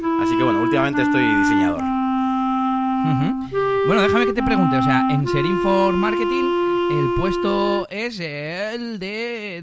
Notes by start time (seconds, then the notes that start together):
0.00 E4
0.90 D4
1.74 C4
3.51 G4
4.35 C4
5.23 F4